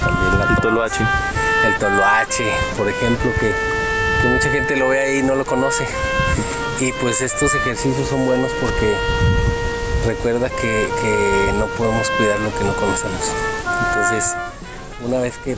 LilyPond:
\new Staff \with { instrumentName = "oboe" } { \time 4/4 \tempo 4 = 132 f'2 g'4 a'4 | g'4 c''4 b'4 a'4~ | a'1 | ais'4 c''4 ais'4 c''4 |
d''4 ais'2.~ | ais'2. c''4 | ais'2 c''4. ais'8~ | ais'4 a'4 f'2 | }